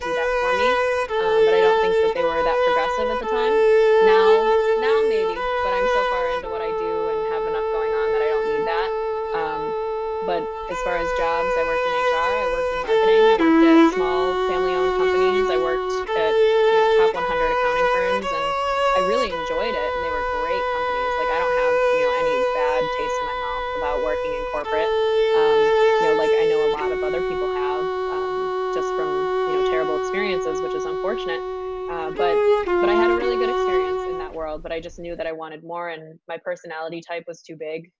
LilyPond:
\new Staff \with { instrumentName = "violin" } { \time 4/4 \tempo 4 = 56 b'4 a'4 b'4 a'4~ | a'4 b'4 a'2~ | a'2 b'2 | a'8 e'8 fis'2 a'4 |
b'4 cis''4 b'2~ | b'2. a'4~ | a'4 fis'2.~ | fis'2 gis'8 f'8 fis'4 | }